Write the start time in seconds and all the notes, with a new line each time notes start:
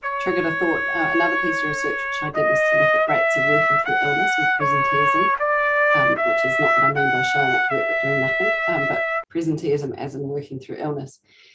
0.02 C#5
2.34 D#5
3.07 E5
3.85 F#5
4.59 C#5
5.39 D5
6.16 E5
6.95 F#5
7.70 E5